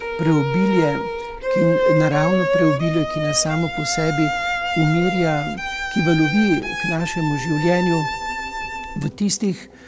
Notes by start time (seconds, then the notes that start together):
0.00 A#4
1.41 C5
2.11 C#5
2.79 D#5
3.49 F5
5.57 G5
6.62 G#5
6.99 A5